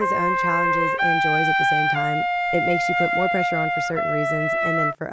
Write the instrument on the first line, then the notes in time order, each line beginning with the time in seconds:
trumpet
0.00 C5
0.98 G5
1.95 F5
3.95 E5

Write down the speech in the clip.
its own challenges and joys at the same time. It makes you put more pressure on for certain reasons, and then for